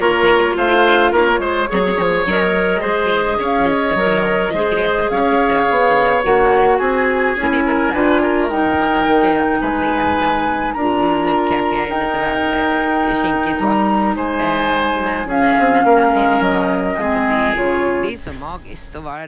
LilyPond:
<<
  \new Staff \with { instrumentName = "flute" } { \time 4/4 \tempo 4 = 106 cis''4 f''4 cis''2 | dis''2 f''8 dis''4.~ | dis''4 f''2 fis''4 | gis''2. g''4~ |
g''4 gis''2 ais''4~ | ais''4 g''2. | ais''4 gis''2 f''4~ | f''4 dis''2 cis''4 | }
  \new Staff \with { instrumentName = "oboe" } { \time 4/4 ais'4 c''4 ais'8 c''8 cis''4~ | cis''4 c''4 cis''2 | c''4 cis''2. | gis'4. ais'8 b'8 ais'4.~ |
ais'4 b'2 ais'4~ | ais'1~ | ais'4 c''2 gis'4 | ais'2 gis'2 | }
  \new Staff \with { instrumentName = "clarinet" } { \time 4/4 f'2. gis'4 | ais'4 gis'2 ais'4 | gis'2. fis'4~ | fis'4 e'4 f'4 dis'4~ |
dis'2. f'4~ | f'4 dis'2.~ | dis'2. cis'4~ | cis'2 c'4 f'4 | }
  \new Staff \with { instrumentName = "bassoon" } { \time 4/4 ais4 a4 ais8 gis8 fis8 f8 | fis4 gis4 cis'4 fis4 | gis4 cis'4 b4 ais4 | c'4 cis'4 d'4 dis'4 |
dis4 gis2 d'4~ | d'4 dis'2. | g4 gis2 cis'8 c'8 | ais8 gis8 fis4 gis4 cis4 | }
>>